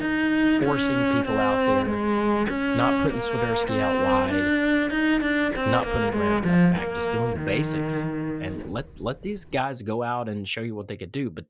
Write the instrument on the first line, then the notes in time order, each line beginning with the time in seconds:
cello
0.00 D#4
0.64 C#4
1.25 C4
1.86 G#3
2.49 C#4
3.09 A#3
3.68 C4
4.29 D4
4.90 D#4
5.21 D4
5.55 C4
5.83 A#3
6.12 G#3
6.43 F3
6.77 A#3
7.36 D#3